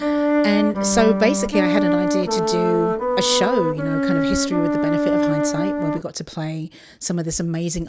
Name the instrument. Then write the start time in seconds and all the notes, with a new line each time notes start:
bassoon
0.00 D4
0.73 G3
1.51 D4
2.26 A3
2.98 B3
3.76 C#4
4.49 D4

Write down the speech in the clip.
and so basically, I had an idea to do a show, you know, kind of history with the benefit of hindsight, where we got to play some of this amazing